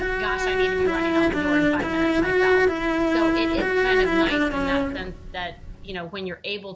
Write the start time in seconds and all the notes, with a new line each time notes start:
0.00 F#4
0.86 E4
1.33 D4
1.82 E4
2.23 F#4
2.68 E4
3.61 F#4
4.04 E4
4.29 D4
4.51 C#4